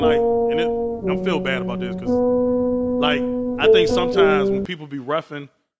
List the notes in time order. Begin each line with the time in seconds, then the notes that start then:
0.00 A#3
1.02 F#3
2.05 B3
3.62 A3
3.88 B3
4.13 G3